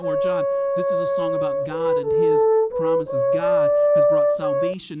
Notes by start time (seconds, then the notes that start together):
0.00 C#5
1.70 B4
2.03 A4
2.70 B4
3.06 C#5
3.39 D5
4.39 C#5